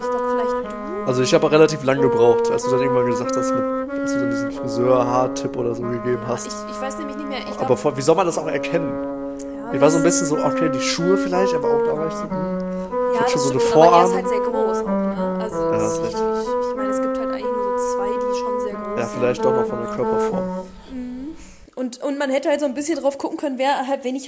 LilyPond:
\new Staff \with { instrumentName = "bassoon" } { \time 4/4 \tempo 4 = 93 b4 gis2 ais4 | b4 c'4 cis'4 cis4~ | cis4 gis2.~ | gis4 cis2 cis'4 |
c'4 cis'8 b8 ais8 gis8 fis4 | b4 ais4 b8 a8 g8 fis8 | e4 a8 b8 c'4 b4~ | b4 gis4 a8 gis8 a8 fis8 | }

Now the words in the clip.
Ich glaube vielleicht du. Also ich habe relativ lang gebraucht, als du dann irgendwann gesagt hast, mit, als du dann diesen Friseur-Haartipp oder so gegeben Ja, hast. ich, ich weiß nämlich nicht mehr. Ich aber glaub, vor, wie soll man das auch erkennen? ja, Ich war so ein bisschen so, okay, die Schuhe vielleicht, aber auch da war ich so, hm. Ja, hatte das schon so eine stimmt, aber er ist halt sehr groß auch, ne? Also Ja, ich, ich, ich meine, es gibt halt eigentlich nur so zwei, die schon sehr groß Ja, sind. vielleicht doch noch von der Körperform. Und, und man hätte halt so ein bisschen drauf gucken können, wer halt, wen ich